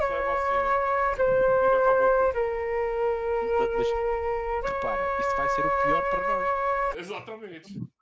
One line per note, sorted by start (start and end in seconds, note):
0.00 1.15 C#5
1.17 2.33 C5
2.33 4.62 A#4
4.62 6.93 C#5